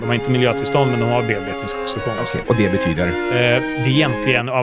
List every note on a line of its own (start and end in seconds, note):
0.00 0.98 C#3
0.00 1.47 C#4
0.00 1.46 G#4
0.00 1.95 F5
0.98 1.71 C#4
1.46 1.96 G#4
1.46 2.44 C#5
1.71 1.95 C4
1.95 2.45 A#3
1.95 2.44 A#4
1.95 2.44 F#5
2.44 2.94 C4
2.44 2.93 D#4
2.44 2.95 C5
2.44 2.96 G#5
2.95 3.43 D4
2.95 3.44 F4
2.95 3.91 A#4
2.95 3.43 F5
3.43 3.90 D#4
3.43 4.41 D#4
3.43 3.92 G5
3.90 4.39 G#3
3.90 4.40 C5
3.90 4.41 G#5